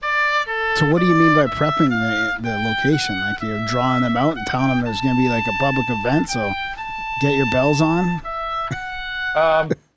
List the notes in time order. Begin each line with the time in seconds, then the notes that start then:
0.02 D5
0.46 A4
0.96 D5
1.45 E5
1.90 F5
2.44 G5
2.92 F#5
3.40 E5
4.35 F#5
4.58 G5
4.85 A5
6.28 G5
6.76 A5
8.24 E5
8.71 F#5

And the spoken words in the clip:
So what do you mean by prepping the the location? Like you're drawing them out and telling them there's going to be like a public event, so get your bells on. Um,